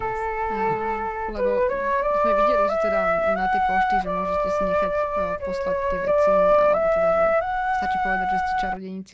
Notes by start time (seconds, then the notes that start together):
0.00 A4
1.37 B4
1.69 C#5
2.02 D5
2.68 E5
3.35 F#5
4.04 D5
5.39 C#5
6.06 D5
6.73 E5
7.40 F#5